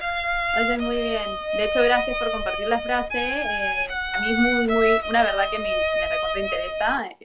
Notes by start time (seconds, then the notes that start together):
0.00 F5
0.79 D#5
3.09 G#5
3.89 F#5
4.68 E5
5.02 D#5